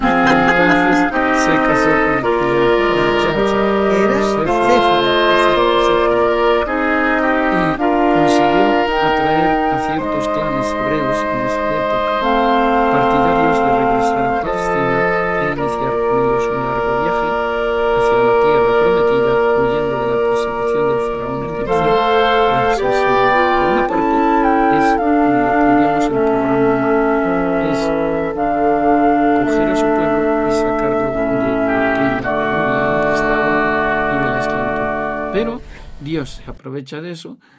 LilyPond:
<<
  \new Staff \with { instrumentName = "flute" } { \time 4/4 \tempo 4 = 54 f''4 dis''4 d''4 dis''4 | f''8 dis''8 d''4 dis''4 f''4 | g''4 dis''2 f''4~ | f''4 dis''4 d''2~ |
d''2.~ d''8 f''8~ | f''8 g''4 a''8 g''8 f''4 e''8~ | e''4. f''4 e''4.~ | e''4 d''2. | }
  \new Staff \with { instrumentName = "oboe" } { \time 4/4 gis'4 g'8 a'8 ais'2 | c''4. ais'8 gis'8 g'8 ais'4~ | ais'4 c''2.~ | c''4 a'4 ais'2~ |
ais'2.~ ais'8 c''8~ | c''8 d''4 a'2~ a'8~ | a'1~ | a'8 g'8 fis'2. | }
  \new Staff \with { instrumentName = "clarinet" } { \time 4/4 c'8 d'8 dis'4 f'4 g'4 | f'2 dis'4 f'4 | dis'2. c'4~ | c'4 f'2.~ |
f'2.~ f'8 a'8~ | a'8 g'8 f'8 e'4 d'4 cis'8~ | cis'4. d'2~ d'8 | cis'4 a2. | }
  \new Staff \with { instrumentName = "bassoon" } { \time 4/4 f4 c'4 ais8 gis8 g4 | a4 ais4 c'4 d'4 | dis'4 gis2 a4~ | a4 f4 ais2~ |
ais2.~ ais8 a8~ | a8 b4 cis'4 d'4 a8~ | a8 f8 e8 d4 a4. | a,4 d2. | }
>>